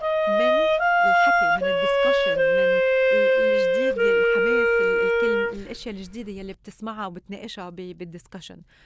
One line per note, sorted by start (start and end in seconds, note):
0.00 0.79 D#5
0.79 1.58 F5
1.60 2.36 C#5
2.36 3.94 C5
3.95 5.53 A#4